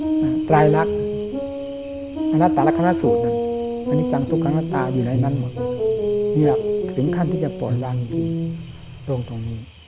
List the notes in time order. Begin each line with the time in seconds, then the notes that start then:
0.00 D#4
0.49 G#3
1.32 C#4
2.15 D#4
2.59 E4
3.03 A#3
3.85 B3
4.28 E3
4.69 F#3
5.13 B2
5.56 B3
5.77 A3
5.97 G#3
6.42 A3
6.59 G#3
6.80 F#3
7.05 F3
7.26 F#3
7.68 B2
8.09 E3